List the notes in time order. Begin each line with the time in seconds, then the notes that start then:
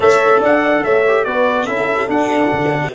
0.00 A3 A4 C#5 E5
0.40 D4 D5 F#5
0.84 A3 C#5 E5
1.07 G4
1.24 B3 F#4 B4 D5
1.63 C#4 E4 A4 E5
2.08 D4 F#5
2.52 D3